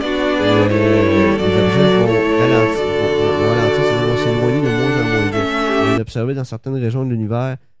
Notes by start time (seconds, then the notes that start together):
0.00 B3 D4 F#4 D5
0.37 G#4
0.69 A3 E4 A4 C#5
1.06 G3
1.38 F#3 F#4 D5
2.06 A3 E4 C#5
2.75 D3 F#4 D5
4.62 D4 F#5
5.31 A3 C#4 E5
5.67 G4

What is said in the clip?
le- les objets vont ralentir, vont, c'est-à-dire vont s'éloigner de moins en moins vite. Mais on a observé dans certaines régions de l'univers,